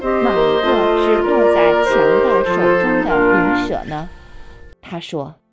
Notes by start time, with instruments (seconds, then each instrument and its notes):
0.00 bassoon C4, clarinet G4, oboe C5, flute D#5
0.34 bassoon A#3
0.62 bassoon A3, clarinet F4
1.22 bassoon A#3, oboe A#4, flute D5
1.85 bassoon D#3, clarinet G4, flute C5
2.44 bassoon F3, clarinet F4, oboe A4
2.80 clarinet D#4
3.05 clarinet D4, oboe F4, flute A#4
3.12 bassoon A#2